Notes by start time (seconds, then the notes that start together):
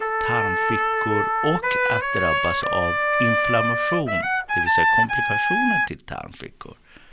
0.00 A4
1.62 B4
2.01 C#5
2.62 D5
4.07 E5
4.22 F#5
4.47 G#5
4.66 A5
5.08 G#5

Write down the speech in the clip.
tarmfickor och att drabbas av inflammation, det vill säga komplikationer till tarmfickor.